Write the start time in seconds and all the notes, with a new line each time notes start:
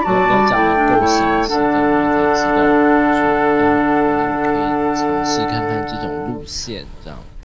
0.00 F#3 F#4 D5 A5
0.28 G3
0.52 A3 E4 G5
0.76 D4
0.99 E4 C#5
1.47 D3 D4 A4 F#5